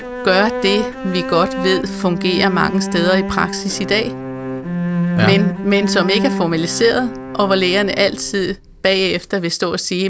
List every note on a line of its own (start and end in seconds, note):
0.00 0.92 B3
0.93 1.84 C4
1.84 3.69 G3
3.72 4.63 C3
4.63 5.55 F3
5.55 6.46 G3
6.46 8.31 C3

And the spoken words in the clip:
gør det, vi godt ved fungerer mange steder i praksis i dag, Ja. men, men som ikke er formaliseret, og hvor lægerne altid bagefter vil stå og sige,